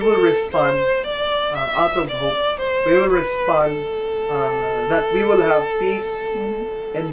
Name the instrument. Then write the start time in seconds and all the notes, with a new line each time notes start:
violin
0.00 A4
0.52 C5
1.03 D5
1.54 E5
2.08 D5
2.57 C5
3.09 B4
3.63 A4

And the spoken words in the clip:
will respond uh, out of hope. We will respond uh, that we will have peace Mhm. and